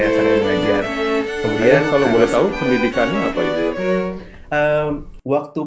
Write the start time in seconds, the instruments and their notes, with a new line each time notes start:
0.00 cello A3, viola E4, violin A4 C5
0.41 cello B3, viola D4, violin D5
0.63 violin G#4
0.81 cello A3, viola C#4, violin A4 E5
1.24 cello D4, viola D4, violin F#5
2.11 cello C#4
2.49 cello B3, violin B4 G5
2.91 cello A#3, viola C#4, violin C#5 F#5
3.14 violin E5
3.33 cello B3, viola D4, violin F#4 D5
3.54 viola E4, violin G#4
3.72 cello F#3, viola F#4, violin A#4 C#5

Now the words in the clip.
ayah saya mengajar. Kemudian ayah, kalau boleh tahu pendidikannya apa Indra? Um, waktu